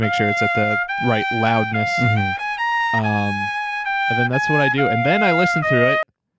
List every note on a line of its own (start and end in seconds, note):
0.01 0.88 F5
0.88 1.73 G5
1.73 2.16 F5
2.16 2.37 G5
2.38 2.58 G#5
2.58 3.01 A#5
3.03 3.85 G#5
3.85 4.28 G5
4.32 4.75 G#5
4.77 5.61 F5
5.61 6.03 D#5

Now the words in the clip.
make sure it's at the right loudness Mhm. um and then that's what i do and then i listen through it